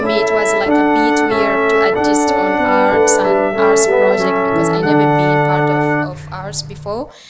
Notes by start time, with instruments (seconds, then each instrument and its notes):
0.00 tuba C#4, trombone E4, horn A4, trumpet E5
0.65 tuba D4, trombone D4, trumpet F#5
1.28 tuba A3, trombone C#4, trumpet E5
1.94 trombone D4, tuba D4, trumpet F#5
2.26 tuba C#4
2.58 tuba B3, horn B4
2.92 tuba A3
3.23 tuba G3, trumpet E5
3.53 tuba A3, trombone C#4, horn A4
3.85 tuba G3, trombone B3
4.17 tuba F#3, trombone C#4
4.52 tuba E3
4.81 tuba D3, trombone D4, trumpet F#5